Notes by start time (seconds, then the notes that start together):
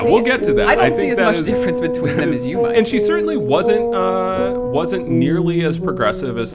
0.00 A#3
0.40 G#3
0.72 A#3
1.47 B3
2.54 A#3
2.91 G#3
3.60 A#3
4.36 B3
5.07 E3
5.79 F#3